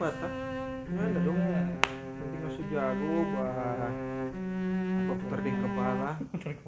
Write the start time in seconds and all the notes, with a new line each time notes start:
0.00 C4
0.87 F3
1.73 C3
2.59 G3
3.47 C3
4.32 F#3
5.21 G3